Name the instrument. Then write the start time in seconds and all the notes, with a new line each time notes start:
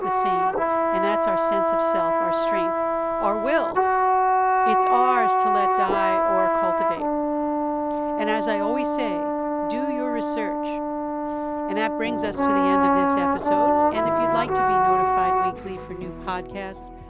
trombone
0.00 F#4
0.56 E4
3.75 F#4
5.91 E4
6.97 D4
12.33 C#4
13.41 D4
13.93 E4
14.47 F#4